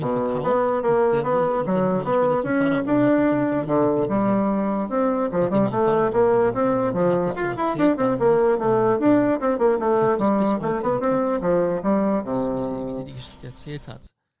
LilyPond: \new Staff \with { instrumentName = "bassoon" } { \time 4/4 \tempo 4 = 147 b,4 b4 ais4 b4 | fis4 b4 cis'4 d'4~ | d'4 d4 g2 | c'4 f8 g8 a4 ais4 |
c'4 f4 f'8 e'8 d'8 c'8 | ais4 a4 d'4 c'8 ais8 | a4 g4 a8 b8 c'4 | f4 g4 c2 | }